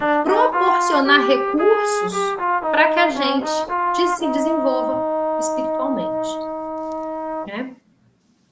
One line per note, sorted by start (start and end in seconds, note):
0.00 0.26 D4
0.28 0.53 D#4
0.53 1.05 F4
1.05 1.57 G4
1.58 2.11 G#4
2.12 2.38 G4
2.38 2.62 F4
2.62 3.14 D#4
3.14 3.41 C#4
3.41 3.67 D#4
3.68 4.20 F4
4.20 7.48 D#4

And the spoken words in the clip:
proporcionar recursos para que a gente se desenvolva espiritualmente. Né?